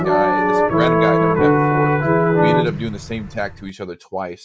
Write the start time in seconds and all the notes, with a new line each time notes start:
0.00 F#3 F#4 D5
0.07 D4
0.37 G#4
0.69 E3 E4 A4 C#5
1.35 D3 F#4 B4
2.00 E3 E4 G#4
2.33 D4